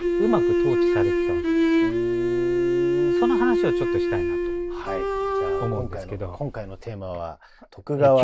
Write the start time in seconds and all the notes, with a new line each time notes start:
0.00 F4
1.44 E4
1.91 F4
4.85 G4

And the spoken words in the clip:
うまく統治されてたわけですよ。うん。その話をちょっとしたいなと。はい。じゃあ、思うんですけどの、今回のテーマは、徳九川。